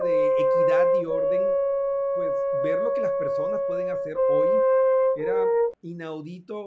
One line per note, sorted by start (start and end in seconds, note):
0.00 1.03 C5
1.07 4.14 C#5
4.14 5.17 C5
5.19 5.70 A#4